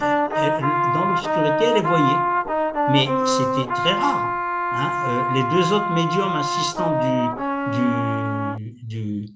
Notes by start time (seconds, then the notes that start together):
0.00 D4
0.31 D#4
0.62 F4
1.24 D#4
1.84 F4
2.48 D#4
2.74 D4
3.05 C4
3.69 F4
6.75 D#4
7.37 C#4